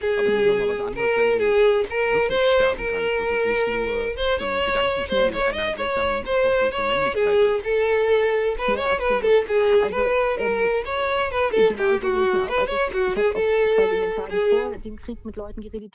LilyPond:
\new Staff \with { instrumentName = "violin" } { \time 4/4 \tempo 4 = 130 gis'2 ais'4 gis'4 | ais'4 c''4 ais'2~ | ais'4 c''8 cis''4. c''8 cis''8 | dis''8 cis''4 c''4 cis''4 gis'8~ |
gis'8 a'2 b'8 cis''8 b'8 | a'8 gis'4 b'4 ais'4 cis''8~ | cis''8 b'8 a'8 g'8 fis'4 b'8 cis''8 | fis'8 gis'8 a'2 gis'4 | }